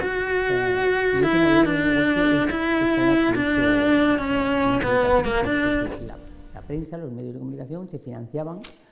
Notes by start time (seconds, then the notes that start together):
0.00 F#4
1.23 E4
1.65 D4
2.50 E4
3.35 D4
4.18 C#4
4.82 B3
5.24 A#3
5.44 D4